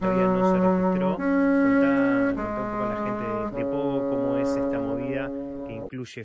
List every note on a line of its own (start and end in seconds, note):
0.00 1.17 F#3
1.17 2.35 C#4
2.35 3.50 G#3
3.50 5.86 C#3